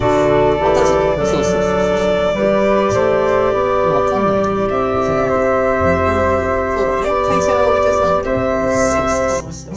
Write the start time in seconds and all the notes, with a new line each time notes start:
0.00 D3 F#4 A4 D5
0.58 E3 G4
1.15 F#3 D4 A4
2.33 G3 G4 B4
2.93 A3 C5
3.52 B3 D5
4.13 G3
4.69 C4 E5
5.29 C5
7.03 B3 D5
8.24 C4 C5 E5